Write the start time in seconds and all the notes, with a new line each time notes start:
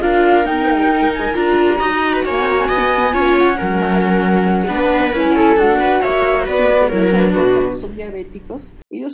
0.00 D4 F4 A#4 F5
0.44 D#4 G5
1.13 G#5
1.33 D4 F4 A#5
1.78 D#4 F#4 D#5
2.13 B4
2.24 A#3 C#5 G#5
2.50 A#5
2.58 G#5
2.68 B3 D#5
3.12 C#4 F4 C#5
3.37 F#5
3.55 C#4 A#4
3.61 F#3
4.67 B3 D4 B4
5.12 C#4 E4 G#5
5.34 A4
5.56 D4 F#4 F#5
5.79 B4
6.01 A#3 C#5 E5
6.45 B3 B4 D5
6.88 F#3 E4 A#4 C#5
7.13 D4 B4
7.33 B2 F#4